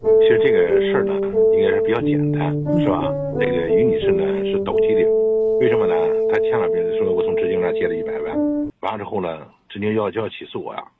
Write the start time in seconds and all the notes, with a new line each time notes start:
0.03 A3
0.68 G3
1.32 A3
1.99 D3
2.65 D4
3.00 C#4
3.35 B3
3.67 A3
4.01 G3
4.70 A3
8.32 D4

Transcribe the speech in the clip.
其实这个事儿呢，应该是比较简单，是吧？这个于女士呢是抖机灵，为什么呢？她欠了别人说，我从志京那借了一百万，完了之后呢，志京要就要起诉我呀，